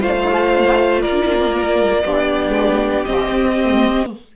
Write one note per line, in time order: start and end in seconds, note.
0.00 1.04 A3
0.00 2.03 F4
0.00 1.01 C5
0.00 1.01 F5
1.01 2.03 A#3
1.01 2.03 A#4
1.01 3.04 D5
2.03 3.04 B3
2.03 3.05 D4
2.03 4.06 G4
3.04 4.06 C4
3.04 4.06 D#5